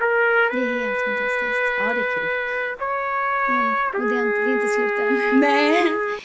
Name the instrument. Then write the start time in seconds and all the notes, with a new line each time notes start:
trumpet
0.00 A#4
0.49 B4
2.79 C#5
3.93 G#4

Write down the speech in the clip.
Det är helt fantastiskt. Ja, det är kul. Och, det, är inte, det är inte slut än. Nej.